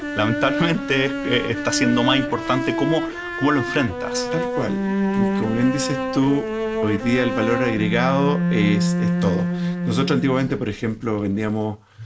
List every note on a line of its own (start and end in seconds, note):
0.00 0.74 D4
0.74 1.52 C#4
1.52 2.30 D4
2.32 3.10 E4
3.12 3.89 F4
3.89 4.66 B3
4.66 5.43 G3
5.43 6.21 C4
6.24 6.99 A3
6.99 7.76 C4
7.76 10.48 F3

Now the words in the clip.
lamentablemente eh, está siendo más importante. ¿Cómo, ¿Cómo lo enfrentas? Tal cual. Como bien dices tú, hoy día el valor agregado es, es todo. Nosotros antiguamente, por ejemplo, vendíamos